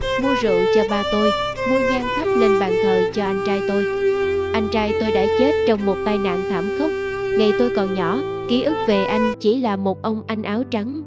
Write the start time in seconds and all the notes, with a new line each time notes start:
0.01 C5
0.21 B4
0.45 A4
0.88 D5
1.55 C5
2.01 B4
2.22 G4
2.67 A4
3.14 G4
4.86 A4
5.80 G4
8.67 A4
8.90 B4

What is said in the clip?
mua rượu cho ba tôi, mua nhang thắp lên bàn thờ cho anh trai tôi. Anh trai tôi đã chết trong một tai nạn thảm khốc. Ngày tôi còn nhỏ, ký ức về anh chỉ là một ông anh áo trắng